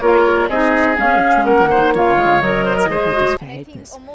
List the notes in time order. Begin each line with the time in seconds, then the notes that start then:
0.00 A#3 F4 A#4 C#5
0.48 C4 D#4 G#4 D#5
0.96 C#4 F5
1.44 A#3 A#4 F#5
1.69 D#4 C5
1.93 F4 C#5 F5
2.17 G#3
2.41 F#3 A#4 D#5
2.65 C5
2.76 A#4
2.89 G#3 G#4 C5
3.12 F#4